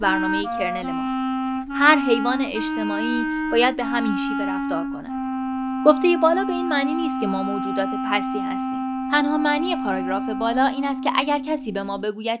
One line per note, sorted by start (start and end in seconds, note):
0.02 0.43 D#4
0.43 0.82 A#3
0.82 1.65 C4
1.66 2.49 C#4
2.52 3.76 D#4
3.76 5.01 C#4
5.04 12.06 C4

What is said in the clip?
برنامه کرنل ماست. هر حیوان اجتماعی باید به همین شیوه رفتار کند. گفته بالا به این معنی نیست که ما موجودات پستی هستیم. تنها معنی پاراگراف بالا این است که اگر کسی به ما بگوید